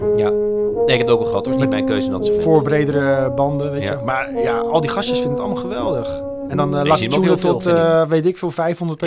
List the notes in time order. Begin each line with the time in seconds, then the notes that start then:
0.00 G#3
0.75 A#3
1.45 C4
2.18 G#3
2.90 C#4
4.34 A#3
5.06 B3
5.79 C#4
6.51 F#3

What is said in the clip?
ja. Nee, ik heb het ook al gehad hoor. Het is niet Met mijn keuze in dat segment. Voor bredere banden, weet Ja. je. Maar ja, al die gastjes vinden het allemaal geweldig. En dan eh laat heel veel, tot, eh, weet ik veel, 500 pk.